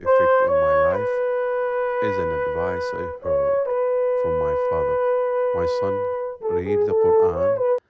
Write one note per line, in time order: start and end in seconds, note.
0.04 0.47 C5
0.47 0.92 C#5
0.92 3.21 B4
3.22 3.66 C#5
3.66 6.40 B4
6.41 6.63 A4
6.65 6.88 G#4
6.88 7.33 A4
7.33 7.56 C#5
7.57 7.78 B4